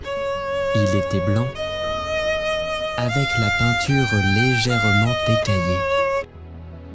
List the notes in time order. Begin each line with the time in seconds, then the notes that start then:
0.04 C#5
1.55 D#5
3.08 F5
3.88 G5
4.69 F5
5.05 D#5
5.45 C#5